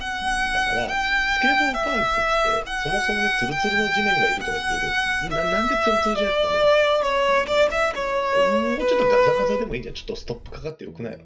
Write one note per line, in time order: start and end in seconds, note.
0.00 0.87 F#5
0.87 1.74 G5
1.74 2.62 E5
2.66 3.51 F#5
3.51 4.39 G5
4.40 5.29 F#5
5.30 6.15 E5
6.15 7.02 D5
7.02 7.46 C#5
7.46 7.68 D5
7.70 7.93 E5
7.95 8.79 C#5
8.79 9.67 B4